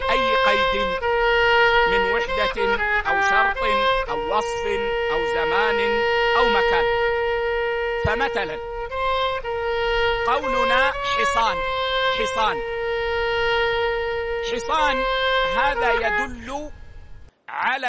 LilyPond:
\new Staff \with { instrumentName = "oboe" } { \time 4/4 \tempo 4 = 118 c''2 ais'2~ | ais'8 c''8 ais'8 gis'8 g'4 c''4 | ais'1~ | ais'1~ |
ais'4. c''4 ais'4.~ | ais'8 c''4 cis''4 c''4.~ | c''8 ais'2.~ ais'8~ | ais'4 c''2 ais'8 gis'8 | }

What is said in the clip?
أي قيد من وحدة أو شرط أو وصف أو زمان أو مكان. فمثلا قولنا حصان حصان. حصان هذا يدل على